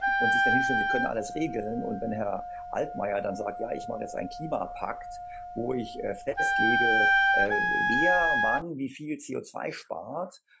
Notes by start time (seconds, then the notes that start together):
0.00 G5
1.09 F5
6.36 G5
7.48 G#5